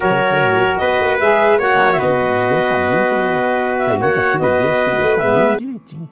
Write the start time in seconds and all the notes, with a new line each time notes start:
0.00 F#3 F#4 A#4 C#5
0.77 B3 B4 D#5
1.00 A#3
1.19 G#3 G#4 E5
1.58 A#3 F#4 C#5 F#5
1.92 E5
1.98 B3 B4 D#5
3.78 E5
4.00 A#3 C#5 F#5
4.39 B3 B4 D#5
5.02 A3
5.17 G#3 B3 E5